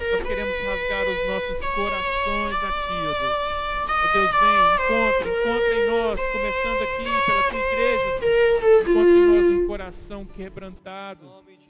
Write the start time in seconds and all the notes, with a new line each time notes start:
0.00 A#4
0.24 B4
1.61 C#5
2.51 D5
3.87 D#5
4.32 D5
4.77 C5
5.24 A#4
6.17 C5
7.05 C#5
7.52 C5
8.21 A#4
8.61 A4
8.85 F4